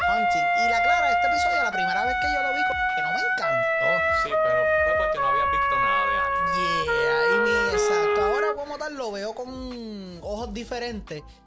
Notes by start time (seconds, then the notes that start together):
0.00 F5
1.72 F#5
3.41 E5
4.30 D#5
5.16 C#5
6.86 A#4
7.71 G#4